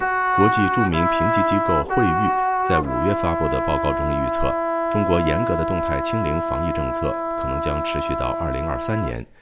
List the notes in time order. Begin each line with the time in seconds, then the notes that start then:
0.00 F#4
0.92 E4
1.89 F#4
2.83 E4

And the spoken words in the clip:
国际著名评级机构惠誉在五月发布的报告中预测，中国严格的动态清零防疫政策可能将持续到二零二三年，